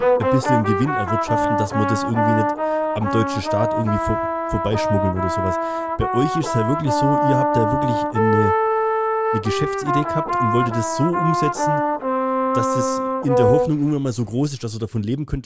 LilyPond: \new Staff \with { instrumentName = "trombone" } { \time 4/4 \tempo 4 = 140 b8 c'8 d'8 g'8 fis'8 e'8 d'4 | cis'4 d'4 dis'4 cis'4 | dis'4 e'2 dis'4 | e'2 fis'4 e'4 |
d'2. a'4~ | a'2 g'4 f'8 e'8 | f'4 e'4 f'4 d'4 | c'2. b4 | }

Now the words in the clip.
ein bisschen Gewinn erwirtschaften, dass wir das irgendwie nicht am deutschen Staat irgendwie vor, vorbeischmuggeln oder sowas. Bei euch ist es ja wirklich so, ihr habt ja wirklich eine, eine Geschäftsidee gehabt und wolltet das so umsetzen, dass das in der Hoffnung irgendwann mal so groß ist, dass ihr davon leben könnt,